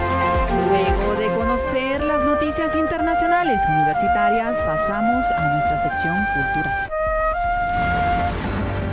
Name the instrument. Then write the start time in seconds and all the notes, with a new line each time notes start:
flute
0.00 C5
0.49 G4
1.01 C5
1.98 D5
2.45 D#5
2.96 F5
3.44 G5
3.93 F5
4.43 D#5
4.92 F5
5.89 G5
6.88 D#5
7.33 F5